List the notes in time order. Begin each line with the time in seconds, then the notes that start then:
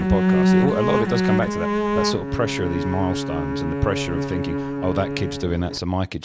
0.00 F#3
0.69 G#3
1.05 F#3
1.44 G#3
2.15 C#3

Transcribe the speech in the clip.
the podcast. It, a lot of it does come back to that that sort of pressure of these milestones and the pressure of thinking, "Oh, that kid's doing that, so my kid